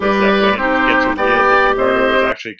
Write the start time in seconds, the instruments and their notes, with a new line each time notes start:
0.00 bassoon G3, clarinet G4, oboe B4, flute D5
0.56 bassoon C4, clarinet D#4, oboe G4, flute C5
1.16 bassoon B3, clarinet G4, oboe D5, flute G5
1.76 bassoon C4, oboe C5, flute D#5